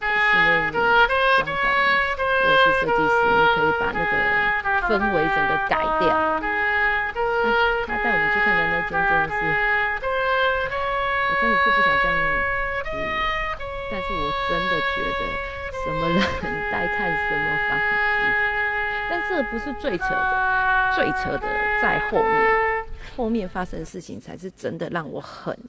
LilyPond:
\new Staff \with { instrumentName = "oboe" } { \time 4/4 \tempo 4 = 84 gis'4 ais'8 c''8 cis''4 c''4 | ais'4. gis'4 g'16 f'16 g'4 | dis'4 gis'4 ais'4 gis'4~ | gis'8 g'8 gis'4 c''4 cis''4~ |
cis''2 dis''4 cis''4~ | cis''2 c''4 gis'4~ | gis'1 | fis'2 gis'4 a'4 | }